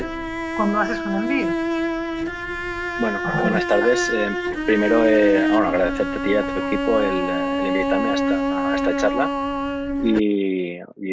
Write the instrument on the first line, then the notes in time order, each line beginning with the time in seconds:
cello
0.00 E4
2.26 F4
4.54 D#4
5.62 C#4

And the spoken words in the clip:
cuando haces un envío? Bueno, buenas tardes. Eh, primero, eh, bueno, agradecerte a ti y a tu equipo el, invitarme a esta, esta charla y,